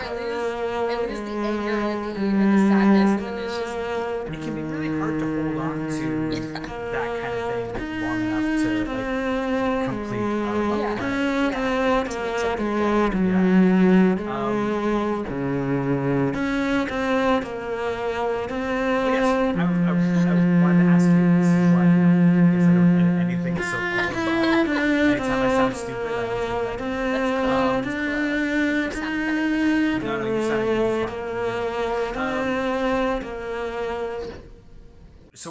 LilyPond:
\new Staff \with { instrumentName = "cello" } { \time 4/4 \tempo 4 = 56 ais4 gis4 g4 ais4 | dis2~ dis16 ais4 dis'8.~ | dis'16 c'4 gis4 cis'8 c'8 ais8 gis16~ | gis16 fis4 gis4 cis4 cis'8 c'16~ |
c'16 ais4 c'4 f4.~ f16~ | f2 f'8 e'8 d'8 c'8 | ais4 c'4 d'4 dis'4 | a4 ais4 c'4 ais4 | }